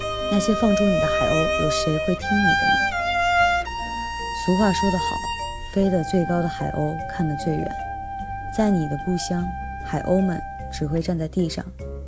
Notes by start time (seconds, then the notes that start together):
0.00 D#5
2.21 G5
2.91 F5
3.65 A#5
5.82 G5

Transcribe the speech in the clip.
那些放逐你的海鸥，有谁会听你的呢？俗话说得好，飞得最高的海鸥看得最远。在你的故乡，海鸥们只会站在地上，